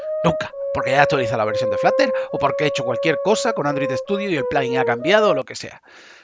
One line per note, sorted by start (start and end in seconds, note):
0.00 0.45 D#5
0.50 1.40 C#5
1.40 2.27 C5
2.27 3.62 C#5
3.65 4.05 C5
4.05 4.27 C#5
4.34 4.54 B4
4.54 4.99 A#4
4.99 5.42 D#5